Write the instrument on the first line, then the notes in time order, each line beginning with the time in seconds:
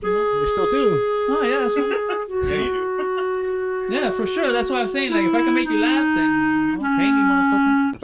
clarinet
0.02 G#4
2.27 F#4
5.09 E4
5.64 D#4
6.80 C#4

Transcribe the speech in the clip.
You know? We still do. Oh yeah, that's fine. Yeah, you do. yeah, for sure. That's what I'm saying. Like if I can make you laugh, then you know, pay me, motherfucker. It's